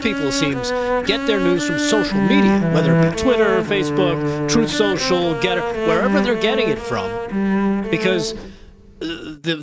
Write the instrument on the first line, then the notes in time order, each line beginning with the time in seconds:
cello
0.00 C#4
0.52 B3
1.06 C#4
1.57 D4
2.10 G3
2.60 E3
3.13 A3
3.66 D3
4.71 D4
4.99 C4
5.22 A#3
5.75 A3
6.00 G3
6.27 A3
6.77 A#3
7.31 G3
7.83 A3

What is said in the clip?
people it seems get their news from social media whether it be twitter facebook truth social Gettr wherever they're getting it from because uh, the